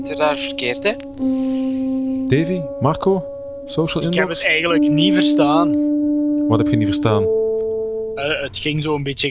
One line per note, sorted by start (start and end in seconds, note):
0.00 1.18 C#4
1.19 2.35 C4
2.35 4.69 C#4
4.69 7.04 D4
7.04 8.22 A3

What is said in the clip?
het daar verkeerd, hè? Davy, Marco, social Ik inbox? heb het eigenlijk niet verstaan. Wat heb je niet verstaan? Eh, het ging zo een beetje